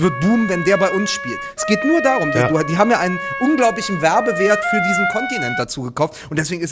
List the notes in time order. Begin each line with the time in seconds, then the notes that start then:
0.01 C#5
1.57 D#5
2.54 C#5
4.11 D#5
4.62 F5
5.11 F#5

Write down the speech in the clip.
wird boomen, wenn der bei uns spielt. Es geht nur darum, Ja. die, die haben ja einen unglaublichen Werbewert für diesen Kontinent dazu gekauft und deswegen ist